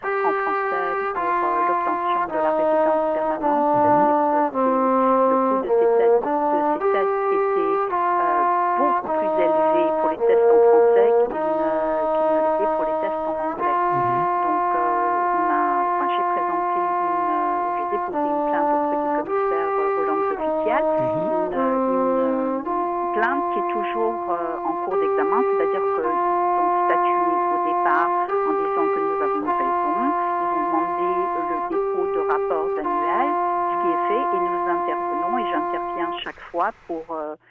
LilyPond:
\new Staff \with { instrumentName = "trombone" } { \time 4/4 \tempo 4 = 53 g'4 f'4 dis'4 d'4 | c'4 ais8 d'8 g'4 f'4 | dis'4 ais4 dis'2 | f'1 |
d'4 g'4 dis'4 c'4 | f'2 g'4 f'4~ | f'4 g'4 f'2 | g'4 f'2. | }